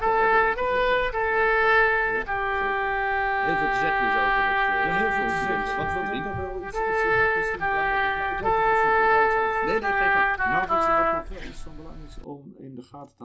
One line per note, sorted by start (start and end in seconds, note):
0.00 0.56 A4
0.56 1.12 B4
1.12 2.25 A4
2.27 6.73 G4
6.73 7.57 A4
7.60 8.43 G4
8.43 9.81 A4
9.81 10.37 G4
10.38 10.66 F#4
10.68 11.24 E4